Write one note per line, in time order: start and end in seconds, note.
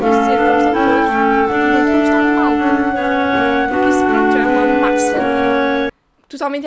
0.00 0.36 A3
0.00 0.35 C#4
0.00 2.93 A4
0.00 0.74 F5
0.35 0.73 B3
0.35 0.71 D4
0.71 1.07 C#4
0.71 1.08 E4
0.71 1.47 G5
1.07 1.44 A3
1.07 1.47 C#4
1.47 2.96 D4
1.47 2.59 D4
1.47 1.84 F#5
1.85 2.22 E5
2.22 5.90 F#5
2.59 2.95 C#4
2.93 3.32 B3
2.93 3.69 C#4
2.93 3.67 C#5
3.35 3.70 A#3
3.69 4.07 B3
3.69 5.17 D4
3.69 4.44 F#4
4.07 4.41 A3
4.41 5.15 G#3
4.41 5.18 B4
5.18 5.90 A#3
5.18 5.90 C#4
5.18 5.90 C#5